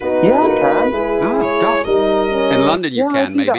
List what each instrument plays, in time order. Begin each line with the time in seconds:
0.00 tuba B3, horn D#4 F#4, violin B4
0.47 tuba A#3
0.91 tuba G#3, horn E4 G#4
1.41 violin C#5
1.84 tuba G3, horn D#4 A#4, violin D#5
2.29 horn C#4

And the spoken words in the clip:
Yeah, I can. Ah, doch. In London you yeah, I can, do that maybe.